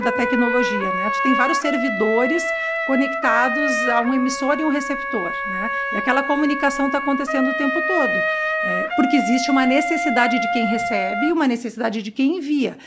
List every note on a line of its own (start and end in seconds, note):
0.00 0.80 B4
0.80 1.61 C#5
1.63 3.22 E5
3.22 4.03 D#5
4.04 7.26 C#5
7.26 8.89 D#5
8.90 11.33 F5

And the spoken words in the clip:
da tecnologia, né, tu tem vários servidores conectados a um emissor e um receptor, né? E aquela comunicação está acontecendo o tempo todo, é, porque existe uma necessidade de quem recebe e uma necessidade de quem envia.